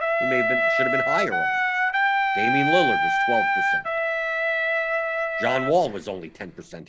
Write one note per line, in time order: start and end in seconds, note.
0.00 1.28 E5
1.30 1.92 F#5
1.92 3.84 G5
3.84 5.75 E5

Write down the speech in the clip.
he may have been should have been higher owned. Damian Lillard was 12%. John Wall was only 10%.